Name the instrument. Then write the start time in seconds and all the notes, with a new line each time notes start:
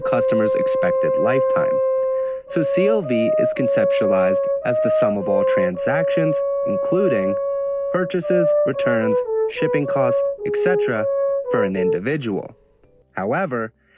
horn
0.00 C5
2.47 C#5
3.02 D#5
3.55 C#5
4.61 D#5
5.18 C5
5.73 C#5
8.21 D5
8.72 C#5
9.00 B4
9.25 A4
9.56 B4
9.82 C#5
10.38 G#4
10.92 C#5
11.44 B4
11.74 A4